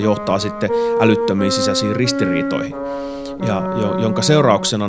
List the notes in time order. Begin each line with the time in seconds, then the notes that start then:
0.00 G#3
0.66 A#3
1.36 C4
2.01 C#4
2.70 C#3
3.39 F#3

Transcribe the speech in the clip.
johtaa sitten älyttömiin sisäisiin ristiriitoihin ja jonka seurauksena